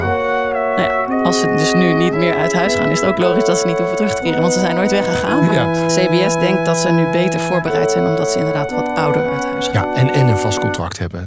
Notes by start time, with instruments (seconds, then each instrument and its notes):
0.00 tuba A#3, trombone F#4, horn C#5, trumpet F#5
0.53 trumpet E5
1.07 tuba C4, horn G#4, trumpet D#5
2.12 tuba C#4, trombone E4, trumpet E5
2.64 tuba B3
3.17 tuba A3, horn C#5, trumpet F#5
4.21 tuba B3, trombone D#4, horn B4
5.26 tuba E3, trombone E4, trumpet G#5
7.65 tuba A3, horn C#5, trumpet F#5
8.69 tuba B3, trombone D4, horn B4
9.24 trombone C#4
9.75 trombone D4, horn F#4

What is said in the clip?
Oh. Ja, als ze dus nu niet meer uit huis gaan, is het ook logisch dat ze niet hoeven terug te keren, want ze zijn nooit weggegaan. Maar Ja. CBS denkt dat ze nu beter voorbereid zijn omdat ze inderdaad wat ouder uit huis gaan. Ja, en, en een vast contract hebben.